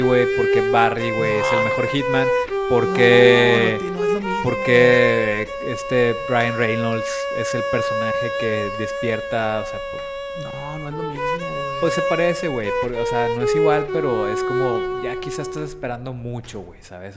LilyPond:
\new Staff \with { instrumentName = "violin" } { \time 4/4 \tempo 4 = 121 g'2 c''2 | b'4 g'2. | gis'8 ais'8 c''2 cis''4~ | cis''1~ |
cis''1~ | cis''2 a'8 b'8 cis''4~ | cis''4. b'8 ais'4 gis'4 | fis'1 | }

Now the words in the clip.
güey, porque Barry, güey, es el mejor no. Hitman, No, porque no te- no es lo mismo. porque este Ryan Reynolds es el personaje que despierta, o sea, No, no es lo mismo, güey. pues se parece, güey, por- o sea, no es igual, pero es como ya quizás estás esperando mucho, güey, ¿sabes?